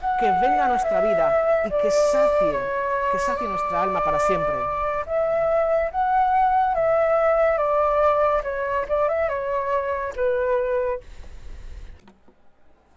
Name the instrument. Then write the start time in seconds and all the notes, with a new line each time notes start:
flute
0.00 F#5
0.83 E5
1.69 D5
2.52 C#5
3.35 D5
5.06 E5
5.91 F#5
6.75 E5
7.57 D5
8.43 C#5
8.88 D5
9.08 E5
9.28 C#5
10.16 B4